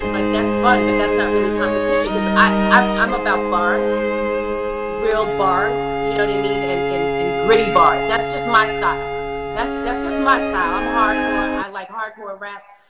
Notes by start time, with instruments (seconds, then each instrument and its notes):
0.00 cello G#2, viola D#4, violin G#4 C5
1.03 cello G#3
1.56 violin C#5
2.05 cello G3, violin A#4 D#5
3.06 cello G#3, violin G#4 C5
5.17 cello C#3, viola C#4, violin F5
9.57 cello C#4
10.09 violin D#5
10.58 cello C4, viola D#4, violin G#5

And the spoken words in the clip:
Like that's fun, but that's not really competition because I I'm, I'm about bars, real bars. You know what I mean? And, and and gritty bars. That's just my style. That's that's just my style. I'm hardcore. I like hardcore rap.